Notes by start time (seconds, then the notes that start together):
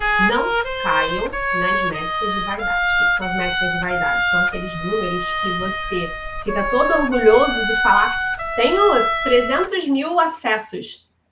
0.00 G#4
0.34 A#4
0.64 C5
1.31 C#5
1.93 D#5
2.58 F5
3.21 F#5
3.88 F5
4.51 D#5
6.47 C#5
7.11 F#5
8.38 E5